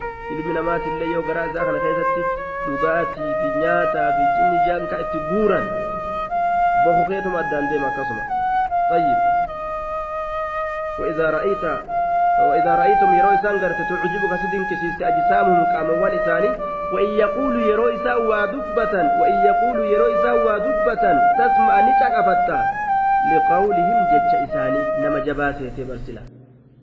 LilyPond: \new Staff \with { instrumentName = "flute" } { \time 4/4 \tempo 4 = 76 ais'2 c''4 cis''4 | dis''4 f''4 dis''2 | f''4 gis''4. fis''8 f''4 | dis''2. f''4 |
g''4 gis''2 f''4 | dis''4 d''2~ d''8 dis''8 | f''4 d''4 dis''8 f''8 g''4 | f''8 g''16 gis''16 g''4 f''4 dis''4 | }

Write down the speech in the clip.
ilmi namaatillee yoo garaa isaa kana keessatti dhugaatii fi nyaataa fi jinni jaankaa itti guuran bokokeetuma addaan deema akkasuma طيب وإذا رأيت وإذا رأيتم يرو إسان قرت تعجبك سدين كسيس أجسامهم قاموان إساني وإن يقول يرو إسا ودبة وإن يقول يرو إسا ودبة تسمع نشك أفتا لقولهم جتش إساني نما جباسي برسلا